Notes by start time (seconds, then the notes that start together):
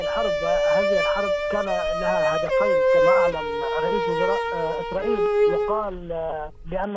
0.00 D5
1.66 D#5
2.49 C5
3.31 A#4
5.00 G#4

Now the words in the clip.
الحرب. هذه الحرب كان لها هدفين كما أعلن رئيس وزراء آه، إسرائيل وقال بأن